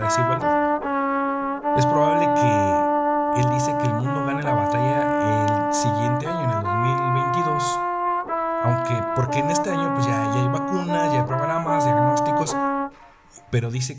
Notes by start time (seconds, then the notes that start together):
0.00 E4
0.40 D4
0.82 C#4
1.62 D4
4.03 C#4
4.44 D4
6.24 E4
6.64 F4
8.28 E4
9.27 D4
9.66 C#4
10.86 D4
11.29 E4
11.66 D4
12.50 C#4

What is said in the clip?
desigualdad, es probable que él dice que el mundo gane la batalla el siguiente año, en el 2022. Aunque, porque en este año pues ya, ya hay vacunas, ya hay programas, diagnósticos. pero dice